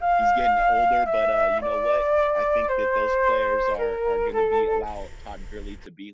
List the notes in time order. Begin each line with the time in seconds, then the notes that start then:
0.00 F5
1.06 E5
1.60 D5
2.68 C5
3.77 A#4
4.33 A4